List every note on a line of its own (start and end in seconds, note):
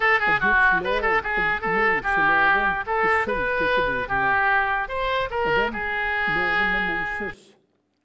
0.00 0.19 A4
0.19 0.40 G#4
0.40 0.81 F#4
0.83 1.01 B4
1.01 1.21 A4
1.23 1.61 G#4
1.61 2.02 A4
2.03 2.84 G4
2.86 3.27 A4
3.27 4.08 B4
4.08 4.88 G4
4.88 5.29 C5
5.30 5.71 A#4
5.73 7.34 G#4